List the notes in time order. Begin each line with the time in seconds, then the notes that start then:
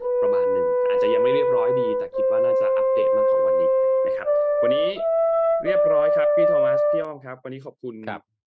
0.00 B4
2.12 C5
4.24 D5
4.95 E5
5.65 D5